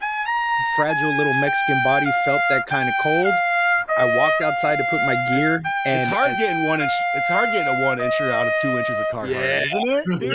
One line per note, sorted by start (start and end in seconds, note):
0.00 0.25 G#5
0.25 0.85 A#5
0.88 1.46 G#5
1.46 2.05 G5
2.05 2.64 F5
2.69 3.24 G5
3.24 3.83 F5
3.88 4.40 D#5
4.40 5.59 F5
5.64 6.79 G5
6.79 7.98 F5
7.98 9.17 D#5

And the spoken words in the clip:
fragile little Mexican body felt that kind of cold. I walked outside to put my gear, and it's hard as- getting one inch. It's hard getting a one incher out of two inches of car, Yeah. isn't it? dude?